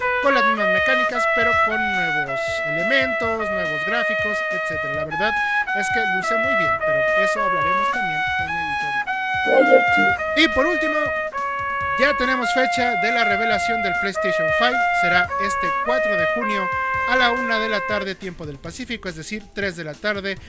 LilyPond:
\new Staff \with { instrumentName = "trumpet" } { \time 4/4 \tempo 4 = 106 b'8 cis''8 dis''4 e''4 fis''4 | e''2 dis''2~ | dis''4 gis''4 fis''4 e''4 | dis''4 cis''4 fis''4 gis''4 |
fis''4 f''4 dis''2 | cis''2 f''2~ | f''4 dis''4 f''4 cis''4 | dis''4 c''2. | }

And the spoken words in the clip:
con las mismas mecánicas, pero con nuevos elementos, nuevos gráficos, etc. La verdad es que luce muy bien, pero eso hablaremos también en editorial. Player 2. Y por último, ya tenemos fecha de la revelación del PlayStation 5. Será este 4 de junio a la 1 de la tarde, tiempo del Pacífico, es decir, 3 de la tarde,